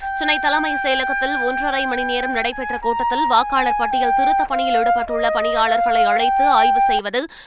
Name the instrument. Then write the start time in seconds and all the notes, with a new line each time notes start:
flute
0.00 G5
2.51 G#5
2.81 A#5
3.36 G#5
3.91 G5
4.50 F5
5.06 D#5
5.63 F5
6.18 G5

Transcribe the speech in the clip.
சென்னை தலைமை செயலகத்தில் ஒன்றரை மணி நேரம் நடைபெற்ற கூட்டத்தில் வாக்காளர் பட்டியல் திருத்த பணியில் ஈடுபட்டுள்ள பணியாளர்களை அழைத்து ஆய்வு செய்வது